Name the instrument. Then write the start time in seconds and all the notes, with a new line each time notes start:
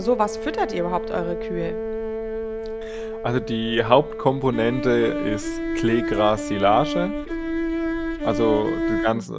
viola
0.00 A3
4.52 D4
5.41 E4
6.35 D4
7.28 E4
8.19 D4
8.63 E4